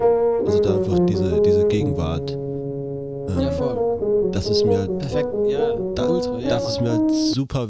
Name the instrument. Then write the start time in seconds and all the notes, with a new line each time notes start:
tuba
0.00 A#3
0.46 G#3
0.66 F#3
0.90 F3
1.12 F#3
1.30 G#3
1.79 C#3
3.36 C#4
3.58 B3
3.75 A#3
4.00 G#3
4.21 F#3
4.44 G#3
4.66 A#3
4.86 F#3
5.12 B3
5.32 G#3
5.57 A#3
5.77 F#3
5.97 B3
6.43 C#4
6.88 D#4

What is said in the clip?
Also da einfach diese, diese Gegenwart. Ähm, ja, voll. das ist mir halt, Perfekt, ja, Da- ultra, ja, das Mann. ist mir halt super